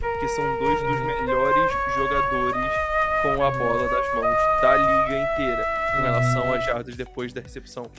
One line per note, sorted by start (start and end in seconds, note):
0.02 1.27 A#4
1.27 1.69 C5
1.69 2.52 C#5
2.52 3.37 D#5
3.38 4.21 C#5
4.21 5.05 D#5
5.05 6.74 E5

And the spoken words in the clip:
que são dois uhum. dos melhores jogadores com a uhum. bola das mãos da liga inteira com uhum. relação às jardas depois da recepção.